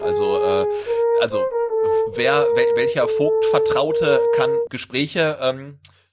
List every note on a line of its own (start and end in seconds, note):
0.00 0.85 G#4
0.86 1.29 A#4
1.30 1.51 C5
1.51 1.69 A#4
1.69 2.12 A4
2.13 2.98 A#4
2.99 3.84 A4
3.84 4.67 A#4